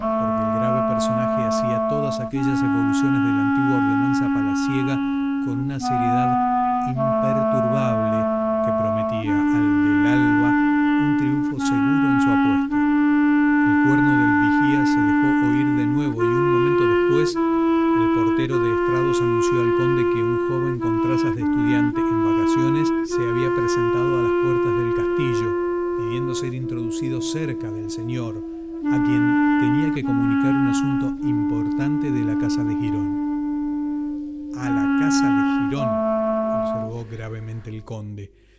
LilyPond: \new Staff \with { instrumentName = "clarinet" } { \time 4/4 \tempo 4 = 52 a2 cis'2~ | cis'4 b4 a2 | d'2 cis'4 d'4~ | d'2 f'4 e'4 |
f'2 e'8 d'8 e'4 | f'2. e'4~ | e'4 d'4 cis'4 d'4~ | d'2 cis'4 a4 | }